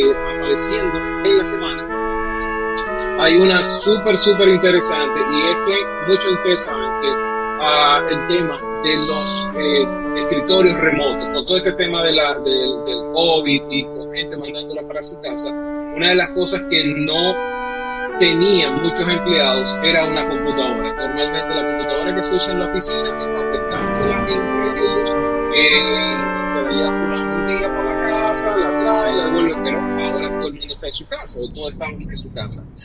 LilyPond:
<<
  \new Staff \with { instrumentName = "trumpet" } { \time 4/4 \tempo 4 = 63 b'2 cis''4 dis''4 | e''4 cis''4 d''4 cis''4 | b'4 cis''4 d''4 e''4 | fis''1~ |
fis''2 g''4 fis''4 | e''2 fis''2 | d''2. c''4 | ais'4 a'2 g'4 | }
  \new Staff \with { instrumentName = "trumpet" } { \time 4/4 gis'2 a'2 | b'4 a'4 b'4 a'4 | gis'4 a'2.~ | a'1~ |
a'2 b'4 fis'4 | b'4 a'2. | fis'4 g'2 a'4 | g'2 fis'4 d'4 | }
  \new Staff \with { instrumentName = "viola" } { \time 4/4 e'2. fis'4 | e'1~ | e'2 d'4. cis'8 | d'1~ |
d'1~ | d'4 cis'4 d'2 | a4 ais8 c'8 d'4 dis'8 d'8~ | d'4 dis'4 d'8 c'8 b4 | }
  \new Staff \with { instrumentName = "bassoon" } { \time 4/4 e2 a4 gis8 fis8 | gis4 a4 gis4 a4 | e4 a8 g8 fis8 d8 a4 | d1 |
d'4 cis'4 b4 a4 | g4 a4 d2~ | d4 g8 a8 ais4 fis4 | g4 c4 d4 g,4 | }
>>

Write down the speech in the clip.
apareciendo en la semana hay una súper, súper interesante y es que muchos de ustedes saben que uh, el tema de los eh, escritorios remotos, con todo este tema de la, del COVID y con gente mandándola para su casa, una de las cosas que no tenían muchos empleados era una computadora. Normalmente la computadora que se usa en la oficina es para prestársela entre ellos, eh, y se la lleva fulano un día para la casa, la trae, la devuelve, pero ahora todo el mundo está en su casa o todos están en su casa.